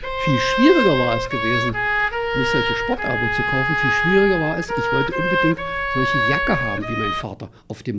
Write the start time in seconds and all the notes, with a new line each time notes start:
0.03 C5
1.29 C#5
1.73 G#4
2.11 A#4
2.97 G#4
4.68 A#4
5.11 C5
5.57 C#5
6.81 D#5